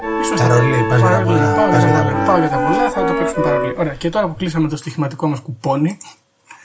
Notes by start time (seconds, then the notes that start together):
0.00 A3 E4 C#5 A5
1.24 D3 D4 A4 F#5
1.68 D4
2.06 C#4 E4 G5
2.29 F#5
2.48 B3 D4 B4 G5
2.92 A#3 C#4 C#5 F#5
3.15 E5
3.32 B3 F#4 B4 D5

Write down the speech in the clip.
Ίσως Παρολί, θα- πας για τα παρολί, πολλά, Πάω πας για τα για τα πολλά. πολλά. Πάω για τα πολλά, θα το παίξουμε παρολί. Ωραία, και τώρα που κλείσαμε το στοιχηματικό μας κουπόνι,